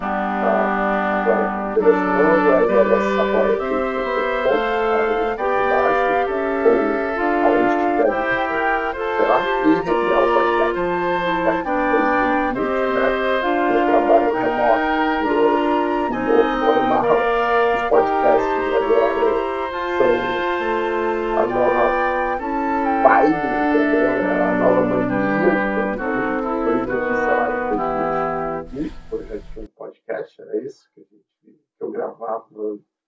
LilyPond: <<
  \new Staff \with { instrumentName = "flute" } { \time 4/4 \tempo 4 = 67 g'2 d''2 | e''4 f''4 g''8 f''8 e''4 | f''4 g''4 a''4 ais''4 | a''4 g''4 dis''4 f''4 |
g''4 ais''4 gis''8 g''8 f''4 | g''8 a''16 ais''4~ ais''16 a''2 | g''4 a''8 g''8 fis''8 e''8 d''4 | b'4 a'4 b'4 g'4 | }
  \new Staff \with { instrumentName = "oboe" } { \time 4/4 d'2 a'4 b'4 | c''2 d''4 a'4~ | a'4 g'4 c''4 d''4 | c''4 d''4 c''4. ais'8~ |
ais'2 dis''4 d''4 | ais'8 c''8 cis''8 c''2~ c''8 | d''4 a'2. | g'4 fis'8 e'8 fis'4 e'4 | }
  \new Staff \with { instrumentName = "clarinet" } { \time 4/4 b2 d'4 g'4~ | g'4 a'4 g'2 | f'4 c''8 ais'8 a'8 g'8 f'4~ | f'8 e'8 d'4 g'4 f'4 |
dis'4 f'4 dis'4 ais'4 | g'2 f'2~ | f'4 e'4 d'2~ | d'4 dis'8 e'8 b2 | }
  \new Staff \with { instrumentName = "bassoon" } { \time 4/4 g2 fis4 g4 | c'8 b8 a4 b4 cis'4 | d'4 e'4 f'4 ais4 | f4 b4 c'4 d'4 |
dis'4 d'4 c'4 ais4 | dis'4 e'4 f'4 a4 | b4 cis'4 d'4 fis4 | g4 c'4 dis4 e4 | }
>>